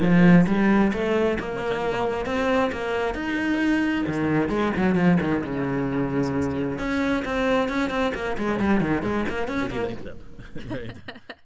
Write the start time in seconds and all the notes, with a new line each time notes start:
0.00 F3
0.46 G3
0.92 A3
1.39 A#3
2.25 C4
2.72 A#3
3.14 D#4
4.06 D#3
4.49 G#3
4.76 F#3
4.95 F3
5.20 D#3
5.44 C#3
6.78 C#4
7.24 C4
7.69 C#4
7.90 C4
8.14 A#3
8.37 G#3
8.60 G3
8.80 D#3
9.02 G#3
9.28 A#3
9.47 C#4
9.70 A#3